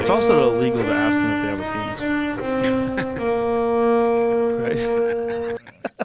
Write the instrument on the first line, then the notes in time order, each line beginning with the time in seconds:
double bass
0.00 A#3
0.82 D4
1.58 D#4
1.99 D4
2.39 C4
3.18 A#3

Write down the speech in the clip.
It's also illegal to ask them if they have a penis. right?